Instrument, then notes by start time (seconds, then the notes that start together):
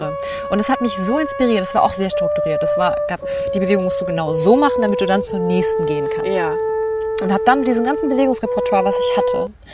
horn
0.00 C#5
2.10 D5
3.19 C#5
4.22 B4
5.27 A4
8.42 B4